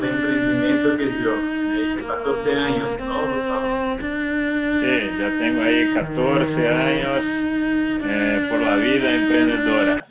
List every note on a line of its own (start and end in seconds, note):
0.00 0.98 D4
0.98 1.98 D#4
2.00 2.99 A#3
2.99 3.99 C4
4.00 5.00 D4
5.00 6.00 D#4
6.00 7.00 D#3
7.02 8.00 D#4
8.00 8.99 D4
8.99 9.49 D#4
9.49 9.99 D4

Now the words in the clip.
de emprendimiento que yo. Tiene 14 años, ¿no, Gustavo? Sí, ya tengo ahí 14 años eh, por la vida emprendedora.